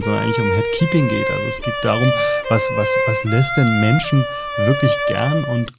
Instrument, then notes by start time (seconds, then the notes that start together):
violin
0.00 A#4
0.78 C5
1.62 D5
2.44 C5
3.26 F5
4.03 D5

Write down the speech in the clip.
sondern eigentlich um Headkeeping geht. Also es geht darum, was, was, was lässt denn Menschen wirklich gern und